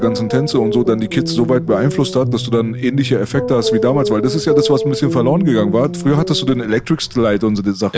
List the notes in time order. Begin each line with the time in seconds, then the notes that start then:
0.00 B3
0.28 A#3
0.52 G#3
0.84 F#3
1.10 E3
1.68 F#3
2.21 B2
3.34 B3
3.61 A3
3.88 G#3
4.48 A3
5.01 E3
5.57 F3
6.15 F#3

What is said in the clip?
ganzen Tänze und so dann die Kids so weit beeinflusst hat, dass du dann ähnliche Effekte hast wie damals, weil das ist ja das, was ein bisschen verloren gegangen war. Früher hattest du den Electric Slide und so die Sachen.